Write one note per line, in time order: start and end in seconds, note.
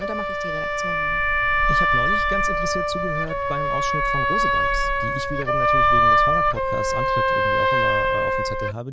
0.00 3.27 D5
3.28 5.45 C#5
5.45 6.54 D5
6.55 8.72 C5